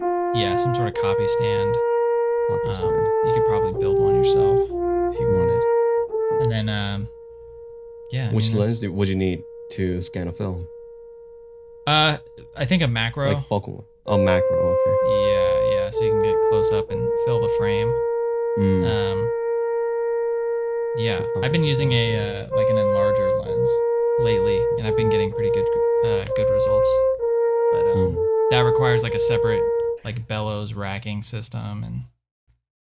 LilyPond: \new Staff \with { instrumentName = "horn" } { \time 4/4 \tempo 4 = 64 f'4 ais'2 a'4 | g'4 f'8 ais'4 a'8 ais'4~ | ais'1~ | ais'2. c''4~ |
c''4 a'4 ais'2~ | ais'1 | c''4 ais'4. a'8 ais'4 | c''4 ais'4 a'4 ais'4 | }